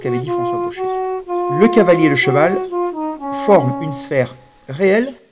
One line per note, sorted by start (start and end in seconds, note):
0.00 0.22 F#4
0.22 0.72 F4
0.72 1.22 F#4
1.24 2.18 F4
2.18 2.67 F#4
2.67 2.92 F4
2.92 3.16 D#4
3.16 4.14 C#4